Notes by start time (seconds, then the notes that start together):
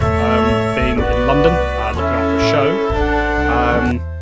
0.00 A3 A4 C#5 E5
0.96 B3 F#4 B4 D5
1.93 C#4 E4 A4
2.00 E5
2.92 D4 F#5
3.44 C#4